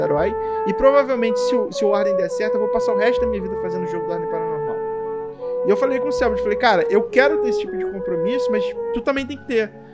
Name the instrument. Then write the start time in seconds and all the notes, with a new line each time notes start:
horn
0.00 A4
1.13 B4
1.72 C#5
2.28 B4
3.38 A4
5.38 B4
6.68 A#4
7.08 G#4
7.65 F#4
7.95 B4
8.75 A#4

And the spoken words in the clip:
Herói. E provavelmente, se o, se o Ordem der certo, eu vou passar o resto da minha vida fazendo o jogo do Ordem Paranormal. E eu falei com o Selbit, falei, cara, eu quero ter esse tipo de compromisso, mas tu também tem que ter.